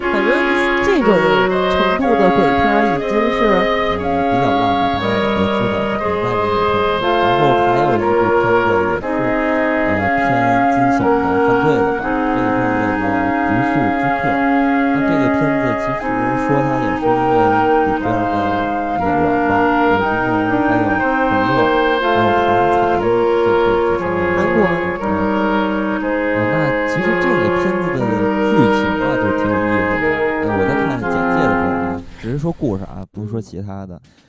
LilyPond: <<
  \new Staff \with { instrumentName = "flute" } { \time 4/4 \tempo 4 = 60 cis''4. dis''8 f''4 dis''4 | f''4 dis''2 f''4 | cis''4 dis''4 f''4 fis''4~ | fis''4 f''2 dis''4 |
gis''4 g''4 f''2 | g''2 f''4 cis''4~ | cis''2 c''4 cis''4 | ais'4 c''4 ais'4 gis'4 | }
  \new Staff \with { instrumentName = "oboe" } { \time 4/4 gis'4 ais'8 c''8 cis''4 dis''4 | cis''2 c''2 | ais'4 gis'2 ais'4 | gis'1~ |
gis'4 ais'4 c''4 ais'4~ | ais'4 c''2 ais'4 | gis'4 ais'4 gis'2 | ais'4. gis'4 g'8 f'4 | }
  \new Staff \with { instrumentName = "clarinet" } { \time 4/4 f'4 fis'4 gis'2~ | gis'4 ais'4 gis'4 f'4~ | f'4 dis'4 cis'2 | dis'2 cis'2 |
dis'2. d'4 | dis'2 f'2~ | f'4 dis'2 f'4 | dis'2~ dis'8 cis'8 c'4 | }
  \new Staff \with { instrumentName = "bassoon" } { \time 4/4 cis'4 fis4 cis'4 c'4 | cis'4 g4 gis4 a4 | ais4 c'4 cis'4 ais4 | c'4 cis'2. |
c'4 ais4 gis4 ais4 | dis'8 d'8 c'8 ais8 a4 ais4 | f4 g4 gis4 f4 | g4 gis4 dis4 f4 | }
>>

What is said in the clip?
反正这种程度的鬼片儿已经是，呃，比较浪吧，大家也都知道、明白这些片子。然后还有一部片子也是，呃，偏惊悚的、犯罪的吧。这个片子叫做《不速之客》。那这个嗯片子其实说它也是因为里边儿的演员吧，有嗯黎明儿，还有耿乐，还有嗯韩彩英，这这这三个人韩国的啊嗯啊。那其实这个片子的剧情啊，就是挺有意思的。呃我在嗯看简介的时候啊，只是说故事啊，不是说嗯其他的。